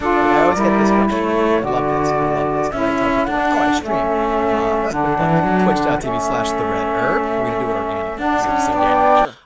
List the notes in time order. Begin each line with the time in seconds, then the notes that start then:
0.00 D4 F4 A4 D5
0.54 G3 E4 A#4
1.06 A3 A4 C#5
1.61 D3 F#4 D5
2.71 C#4 E4 E5
3.25 D4 F#5
3.82 A3 C#4 E5
4.90 D3 D4 F#5
5.18 E3
5.43 F#3
5.73 D3
6.01 A3 C#4 E5
8.17 D4 F#5
8.47 C#4
8.72 B3 D5 G5